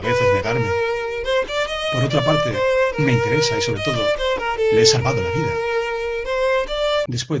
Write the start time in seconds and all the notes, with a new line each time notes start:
0.03 B4
0.42 A#4
1.24 C5
1.48 D5
1.67 D#5
2.09 D5
2.52 C5
2.92 A#4
3.76 D#5
3.95 D5
4.18 C5
4.37 A#4
4.57 A4
5.00 A#4
6.24 C5
6.67 D5